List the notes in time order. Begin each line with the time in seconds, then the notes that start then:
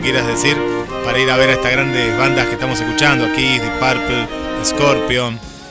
0.00 A#2 D4 F4 A#4
0.86 C4 G4 C5 D#5
1.72 D4 F4 A#4 F5
2.58 D#4 G5
3.41 A#3 D4 F5
4.28 C4 D#4 D#5
4.70 A4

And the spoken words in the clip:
quieras decir, para ir a ver a estas grandes bandas que estamos escuchando aquí, The Purple, Scorpion.